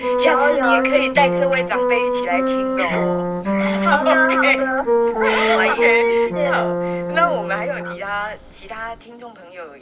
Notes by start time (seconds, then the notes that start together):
0.00 B3
0.58 C4
1.14 F3
1.70 B3
2.29 C4
2.89 F3
3.44 G3
3.98 C4
4.85 A#3
5.13 A3
5.76 A#3
6.29 F3